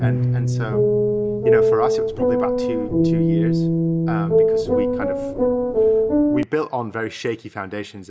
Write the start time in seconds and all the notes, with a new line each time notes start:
0.00 B2
0.71 G#3
1.42 A3
2.18 B3
2.91 E3
4.29 A3
4.68 B3
4.99 C#4
5.38 B3
5.73 A3
6.09 D4